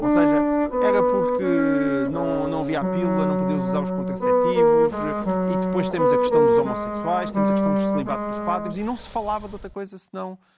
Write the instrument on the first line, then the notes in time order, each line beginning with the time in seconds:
bassoon
0.00 D4
0.70 B3
1.40 C#4
2.12 C#3
2.80 F#3
4.19 B3
4.53 A#3
4.91 G#3
5.24 F#3
5.95 B3
6.29 A#3
6.63 G#3
7.33 G3
8.04 G#3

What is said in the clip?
Ou seja, era porque não, não havia a pílula, não podias usar os contraceptivos, e depois temos a questão dos homossexuais, temos a questão do celibato dos padres, e não se falava de outra coisa senão,